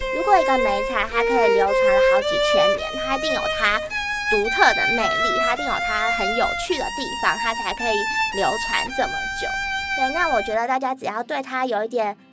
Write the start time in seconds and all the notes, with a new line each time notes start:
0.00 C5
1.11 A#4
1.67 C5
2.21 D5
2.78 D#5
3.89 G#5
4.44 G5
4.99 E5
5.56 F5
6.68 A#5
7.79 A5
8.32 A#5
8.89 G5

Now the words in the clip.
如果一个媒材它可以流传了好几千年，它一定有它独特的魅力，它一定有它很有趣的地方，它才可以流传这么久。对，那我觉得大家只要对它有一点。